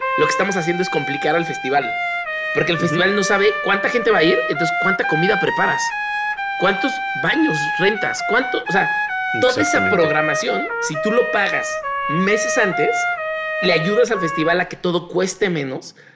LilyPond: \new Staff \with { instrumentName = "trumpet" } { \time 4/4 \tempo 4 = 132 c''4 g''2. | f''4 dis''4 d''2~ | d''4 dis''4 f''4 g''4 | ais''4 gis''4 g''2 |
gis''4. fis''8 f''8 fis''8 gis''4 | fis''4 f''4 dis''4 f''8 ais'8 | dis''2 cis''4 dis''4 | f''4 dis''2 cis''4 | }